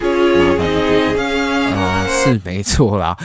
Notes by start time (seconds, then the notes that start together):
0.00 C#4 F4 G#4 C#5
0.58 C4 D#4 D#5
1.14 C#4 F5
1.74 A#3 A#4 F#5
2.05 C5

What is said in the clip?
麻烦的地方。呃，是没错啦。